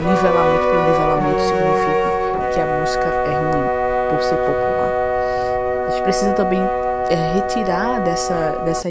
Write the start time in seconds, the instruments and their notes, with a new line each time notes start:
0.00 double bass B3, trombone F#4, viola B4, flute D5
1.17 double bass F#3, viola A#4, flute C#5
2.34 double bass B3, viola B4, flute D#5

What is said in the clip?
nivelamento pelo nivelamento signifique que a música é ruim por ser popular. A gente precisa também é, retirar dessa, dessa